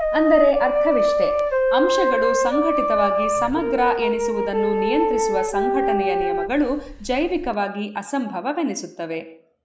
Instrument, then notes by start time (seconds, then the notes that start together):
flute
0.00 D#5
0.51 D5
1.50 C5
2.49 D5
3.55 A#4
4.51 A4
5.51 G4